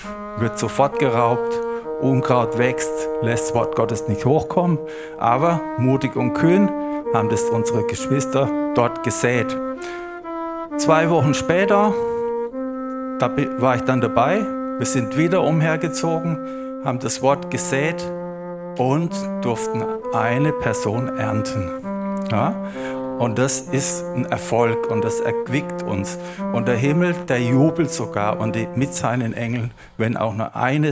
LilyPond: \new Staff \with { instrumentName = "bassoon" } { \time 4/4 \tempo 4 = 66 gis4 ais4 dis2~ | dis4.~ dis16 dis'4 d'4 ais16~ | ais8. c'8 d'8 e'8 c'8 f'8 e'8 d'16~ | d'16 c'8 ais4 c'2~ c'16~ |
c'2. f4~ | f4 g8 a8 b4 c'4 | g4 c4 f4 ais4 | f4 g8 f8 e4 f4 | }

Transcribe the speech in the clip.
wird sofort geraubt. Unkraut wächst, lässt das Wort Gottes nicht hochkommen. Aber mutig und kühn haben das unsere Geschwister dort gesät. Zwei Wochen später, da war ich dann dabei, wir sind wieder umhergezogen, haben das Wort gesät und durften eine Person ernten. Ja? Und das ist ein Erfolg und das erquickt uns. Und der Himmel, der jubelt sogar und die, mit seinen Engeln, wenn auch nur eine